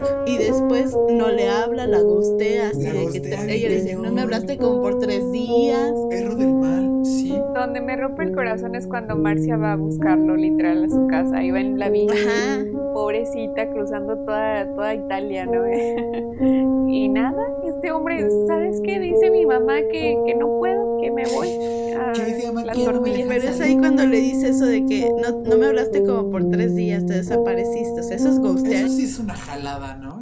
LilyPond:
\new Staff \with { instrumentName = "tuba" } { \time 4/4 \tempo 4 = 66 cis'8 c'8 ais4 gis4 cis4 | fis4 b4 ais4 c'4 | cis'4 fis4 dis4 dis'4 | c'4 gis4 cis'2~ |
cis'4 ais4 c'4 cis'4 | gis4 a4 ais2~ | ais4 b4 c'4. ais8 | a8 g8 f4 ais4 c'4 | }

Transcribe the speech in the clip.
Ok, y después no le habla, la gustea, así La de que te- ella le dice, no me hablaste como por tres días. Perro del mal, sí. Donde me rompe el corazón es cuando Marcia va a buscarlo literal a su casa. Ahí va en la bici, Ajá. Pobrecita, cruzando toda, toda Italia, ¿no? y nada, este hombre, ¿sabes qué? Dice mi mamá que, que no puedo, que me voy. a ¿Qué dice mamá? las ¿Que no me Pero es ahí cuando le dice eso de que no, no me hablaste como por tres días, te desapareciste. O sea, eso es ghostear. Eso sí es una jalada, ¿no?